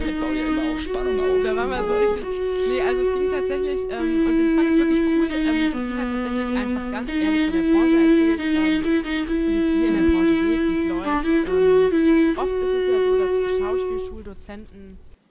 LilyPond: \new Staff \with { instrumentName = "viola" } { \time 4/4 \tempo 4 = 136 dis'2 fis'2 | gis'4 fis'2.~ | fis'4 e'2. | dis'4 b2. |
dis'4 e'2 dis'4 | e'8 dis'8 e'2.~ | e'4 d'8 e'8 fis'4 e'4 | fis'1 | }